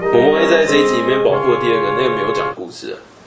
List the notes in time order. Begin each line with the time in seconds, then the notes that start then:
0.00 G3 D#4 A#4 D#5
0.32 C#4
0.64 G#3 C4 G#4
1.28 C#3 F4 C#5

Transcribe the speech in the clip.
某某 A 在这一集里面保护的第二个，那个没有讲故事啊，